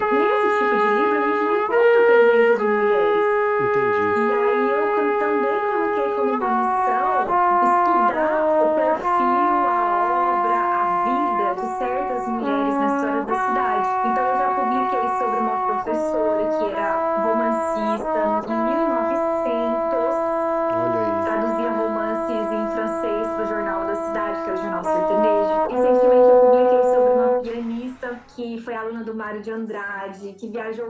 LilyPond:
\new Staff \with { instrumentName = "trombone" } { \time 4/4 \tempo 4 = 70 gis'2 ais'4 gis'4~ | gis'2.~ gis'8 fis'8~ | fis'8 f'4 dis'4 f'4.~ | f'4. fis'4 cis'4 fis'8~ |
fis'2~ fis'8 dis'4 e'8~ | e'4 dis'8 e'2~ e'8~ | e'1~ | e'4 dis'4 b2 | }